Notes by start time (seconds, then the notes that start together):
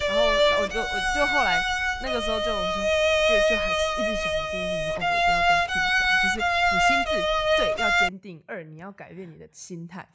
0.00 D5
0.70 F#5
2.06 D#5
5.01 F5
5.68 F#5
6.39 F5
7.05 D#5
7.77 F5